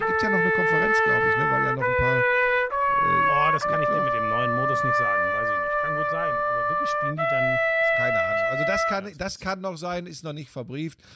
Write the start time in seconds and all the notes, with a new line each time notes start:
0.00 A4
1.80 B4
2.71 C#5
3.61 D5
7.17 E5